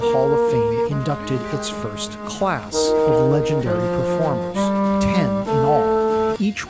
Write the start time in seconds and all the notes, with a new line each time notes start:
0.00 A#3
0.89 G#3
2.71 D#3
3.64 F3
4.54 G3
5.45 A3